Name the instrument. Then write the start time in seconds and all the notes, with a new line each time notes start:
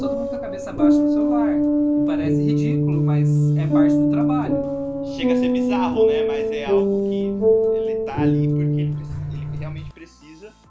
tuba
0.00 C#4
0.78 D4
2.23 D3
3.69 D4
4.47 C#4
5.21 B3
5.94 A3
6.67 G3
7.40 A3
8.17 D3